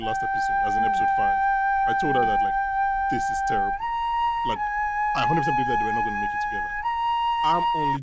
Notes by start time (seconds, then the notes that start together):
0.00 G5
3.78 A#5
4.55 G#5
6.82 A#5